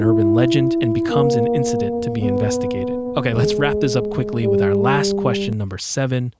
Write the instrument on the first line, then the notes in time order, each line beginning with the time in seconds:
tuba
0.00 E4
1.08 A#3
2.21 B3
3.32 G#3
4.41 G3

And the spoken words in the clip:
urban legend and becomes an incident to be investigated. Okay, let's wrap this up quickly with our last question, number seven.